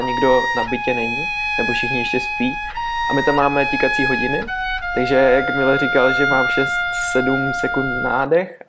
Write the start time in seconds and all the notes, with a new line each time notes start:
0.00 A#5
0.67 G#5
2.75 A#5
3.41 G#5
4.47 F#5
4.81 F5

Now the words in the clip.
nikdo na bytě není, nebo všichni ještě spí a my tam máme tikací hodiny, takže jak Mile říkal, že mám 6-7 sekund nádech